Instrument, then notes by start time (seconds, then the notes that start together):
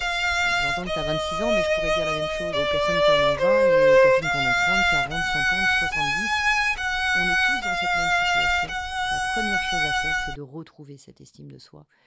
violin
0.00 F5
0.86 D#5
2.52 D5
3.38 C5
4.21 F5
5.10 F#5
5.91 G#5
6.77 F#5
7.61 F5
8.68 F#5